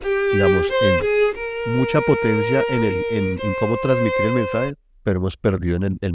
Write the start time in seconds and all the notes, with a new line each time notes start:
0.02 G4
0.69 C5
1.00 G#4
1.34 A#4
3.37 C5